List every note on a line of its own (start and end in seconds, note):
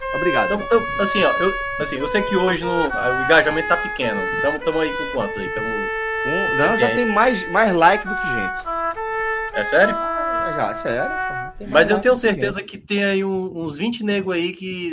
0.00 0.58 C5
0.58 1.99 C#5
1.99 2.56 B4
2.61 2.88 A#4
2.88 3.42 F#4
3.42 4.00 G#4
4.01 4.59 A4
4.60 5.18 B4
5.18 7.78 A4
7.79 8.05 G#4
8.05 8.62 F#4
8.65 8.93 E4
8.95 9.52 A4
9.52 9.80 G#4
9.80 10.96 E4
10.96 11.53 F#4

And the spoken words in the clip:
Obrigado. Então, então, assim, ó, eu, assim, eu sei que hoje no, o engajamento tá pequeno. Estamos aí com quantos aí? Tamo, com, não, já tem, tem mais, mais like do que gente. É sério? Ah, já, é sério, porra. Mas eu tenho certeza que, que tem aí uns 20 negros aí que.